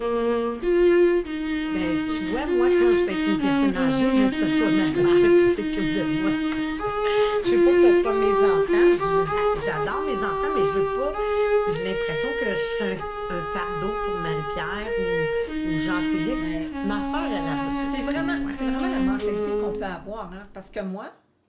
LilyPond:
\new Staff \with { instrumentName = "viola" } { \time 4/4 \tempo 4 = 97 ais4 f'4 dis'2 | f'4 dis'8 cis'8 c'4 dis'4 | f'4 dis'2 gis'4 | f'4 g'4 f'8 g'8 gis'8 ais'16 gis'16 |
g'2 gis'4 ais'4~ | ais'4 gis'2. | ais'4 dis'2 cis'4~ | cis'2 c'4 gis4 | }